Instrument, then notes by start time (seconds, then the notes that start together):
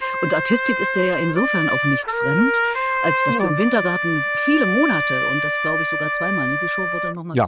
trumpet
0.01 C5
1.35 D5
2.06 A#4
2.75 C5
3.39 D5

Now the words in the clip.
Und Artistik ist der ja insofern auch nicht fremd, als dass ja. du im Wintergarten viele Monate und das glaube ich sogar zweimal, ne, die Show wurde nochmal ja.